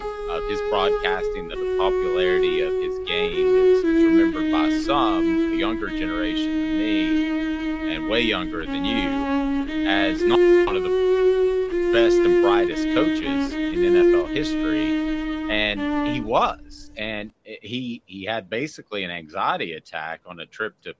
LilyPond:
\new Staff \with { instrumentName = "viola" } { \time 4/4 \tempo 4 = 118 gis'2. fis'4~ | fis'2 gis'8 fis'4 e'8~ | e'8 dis'4 e'2 dis'8~ | dis'1~ |
dis'4 cis'2 dis'4 | f'4 fis'2 f'4~ | f'4 dis'4 cis'8 dis'8 f'4 | dis'2. d'4 | }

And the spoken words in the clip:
of his broadcasting, the popularity of his game is is remembered by some, a younger generation than me, and way younger than you, as not one of the best and brightest coaches in NFL history. And he was, and he he had basically an anxiety attack on a trip to